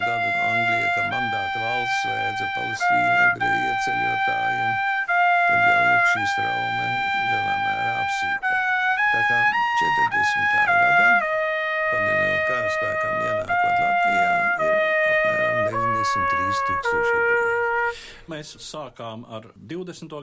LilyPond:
\new Staff \with { instrumentName = "trumpet" } { \time 4/4 \tempo 4 = 107 f''2 g''2~ | g''4 f''4 g''2~ | g''4 f''2 g''4~ | g''2. fis''4 |
gis''4 ais''4 gis''4 f''4 | dis''1 | f''2 dis''2 | cis''2 ais'2 | }